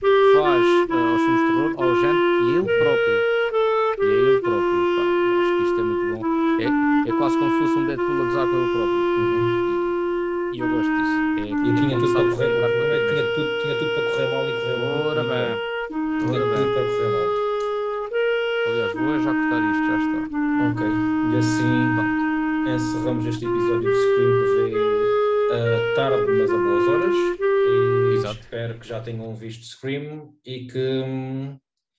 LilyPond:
\new Staff \with { instrumentName = "clarinet" } { \time 4/4 \tempo 4 = 68 g'8 f'8 e'4 f'4 ais'4 | a'8 g'8 f'2 e'8 d'8 | e'4 f'2. | dis'4 d'8 f'8 ais'2~ |
ais'2 dis'8 gis'4.~ | gis'8 ais'4 dis'4. d'8 dis'8~ | dis'2~ dis'8 f'8 g'4 | gis'4 ais'8 gis'16 g'16 f'4 g'4 | }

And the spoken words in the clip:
que faz uh, aos filmes de terror, ao género, e a ele uhum. próprio e é ele próprio. Pá, eu acho que isto é muito bom. É, é quase como se fosse um Deadpool a gozar com ele próprio. Uhum. E, e, eu gosto disso. É, e é tinha tudo para correr, o problema é que tinha tudo, tinha tudo para correr mal e correu Ora muito, bem. Muito tinha Ora tudo bem. para correr mal. Aliás, vou já cortar isto, já está. Ok, e assim encerramos este episódio do Scream que vê uh, tarde, mas a boas horas. E Exato. espero que já tenham visto Scream e que